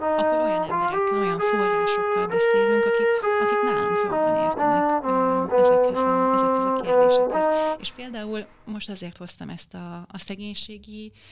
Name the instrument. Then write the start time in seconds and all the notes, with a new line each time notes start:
trombone
0.00 D#4
0.70 F4
0.92 G4
1.38 G#4
2.30 A#4
3.22 G#4
4.11 D#4
4.57 D4
5.02 C4
5.50 B3
5.93 C4
6.84 B3
7.32 D#4